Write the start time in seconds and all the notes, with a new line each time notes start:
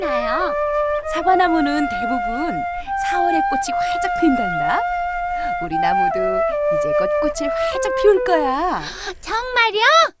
0.00 D5
0.20 D#5
0.40 D5
1.02 D#5
1.20 F5
2.85 G5
3.65 F5
5.70 G5
6.10 E5
6.51 D5
7.33 E5
7.72 C5
8.14 B4